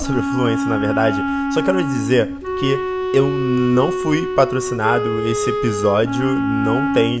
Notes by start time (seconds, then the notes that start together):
0.00 C#4
2.41 F#4
4.80 G#4
6.01 C#4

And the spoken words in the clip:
sobre Fluency, na verdade, só quero dizer que eu não fui patrocinado. Esse episódio não tem